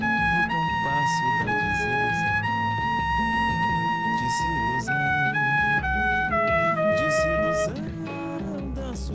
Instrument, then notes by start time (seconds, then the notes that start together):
trumpet
0.00 G#5
0.49 A#5
1.46 G#5
2.42 A#5
4.86 F#5
5.33 G#5
5.82 F#5
6.30 E5
6.76 D#5